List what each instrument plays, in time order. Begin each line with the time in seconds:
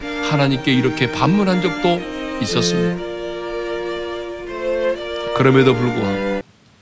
0.00 cello A#3, viola D4, violin A#4 F5
0.50 cello D#3, viola D#4, violin G5
1.47 cello A#3, viola D4, violin F5
1.97 cello C4, viola D#4, violin D#5
2.46 cello F3, viola F4, violin A4
2.95 cello A#3, violin A#4 D5
4.47 cello A3, violin C5
4.94 cello A#3, violin A#4 D5
5.45 viola D4, violin F5
5.70 cello G#3
5.96 cello G3, violin B4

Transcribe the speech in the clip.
하나님께 이렇게 반문한 적도 있었습니다. 그럼에도 불구하고